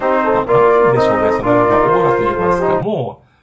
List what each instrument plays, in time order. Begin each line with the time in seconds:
0.00 bassoon C4, trombone D#4, horn G4, flute C5
0.24 horn A4
0.46 bassoon A#3, trombone F4, horn A#4, flute D5
0.94 bassoon C4, trombone D#4, flute D#5
1.18 horn A4
1.42 bassoon D4, trombone F4, horn A#4, flute D5
1.68 bassoon D#4
1.87 bassoon F4, flute C5
2.33 bassoon F3, horn A4
2.57 trombone D#4, horn G4